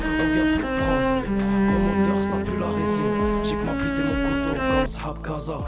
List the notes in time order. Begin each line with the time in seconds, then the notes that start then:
0.00 D#4
0.62 C4
1.26 G3
2.45 G#3
3.66 C#4
4.56 C4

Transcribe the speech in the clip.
on vient tout prendre. Gros moteur, ça pue la résine. J'ai que ma pute et mon couteau comme Zhab Kaza.